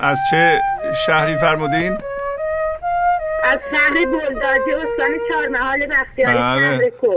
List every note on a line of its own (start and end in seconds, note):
0.00 0.77 G5
0.77 1.58 D#5
1.60 1.79 F5
1.79 1.99 D#5
2.00 2.37 C#5
2.37 2.77 D#5
2.81 3.18 F5
3.18 3.59 D#5
3.60 4.01 C#5
4.01 4.21 C5
4.21 4.31 C#5
4.33 4.40 D#5
4.40 4.80 C5
4.80 5.61 A#4